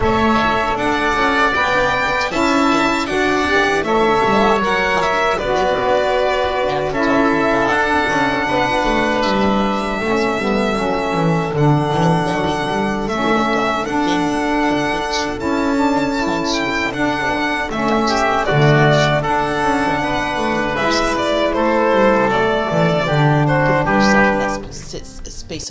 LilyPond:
<<
  \new Staff \with { instrumentName = "violin" } { \time 4/4 \tempo 4 = 78 e''4 fis''4 g''4 a''4 | fis''4 e''4 fis''8 e''8 d''4~ | d''4 e''4 fis''2 | e''2. fis''4~ |
fis''4 e''4 fis''2 | a''4. g''8 fis''4 e''4 | d''4 fis''2 e''8 d''8 | c''4 d''4. c''8 b'4 | }
  \new Staff \with { instrumentName = "oboe" } { \time 4/4 cis''4 d''2 e''4 | d''4 cis''2 b'4~ | b'4 a'2 b'4~ | b'4 a'2.~ |
a'1~ | a'2.~ a'8 g'8 | fis'4 a'4 b'2 | a'2 g'8 fis'8 g'4 | }
  \new Staff \with { instrumentName = "saxophone" } { \time 4/4 a'2 b'4 e'4 | fis'8 g'8 a'4 ais'4 fis'4~ | fis'4 e'4 d'2~ | d'4 cis'8 b8 cis'4 d'4~ |
d'4 cis'4 d'2 | e'8 d'8 e'4 d'4 cis'4 | a4 d'2 e'4~ | e'4 a4 d'2 | }
  \new Staff \with { instrumentName = "double bass" } { \time 4/4 a4 d'8 cis'8 b4 cis'4 | d'4 a8 g8 fis4 b4~ | b4 cis'4 d'8 cis'8 b8 a8 | g4 a8 g8 fis8 e8 d8 e8 |
fis8 g8 a4 d'2 | cis'2 d'4 a4 | d4 d'8 cis'8 b8 a8 gis4 | a8 g8 fis8 e8 d4 g4 | }
>>